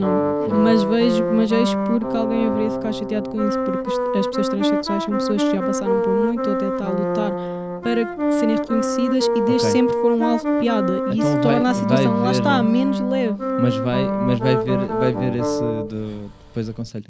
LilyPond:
\new Staff \with { instrumentName = "bassoon" } { \time 4/4 \tempo 4 = 121 d4 e4 f4 g4 | c2~ c8. c'4 b16~ | b8. c'8 d'8 e'8 c'8 d'8 c'8 ais16~ | ais8. c'4 f2 f'16~ |
f'8 d'4 c'4 ais4.~ | ais8 dis'8 d'8 c'4 d'4 g8~ | g2. c'4 | g4 a8 g8 a8 g,8 d4 | }